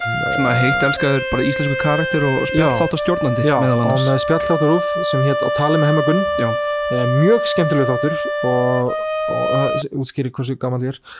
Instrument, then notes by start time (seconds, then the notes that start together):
clarinet
0.00 F5
0.96 C5
2.95 D5
8.86 D#5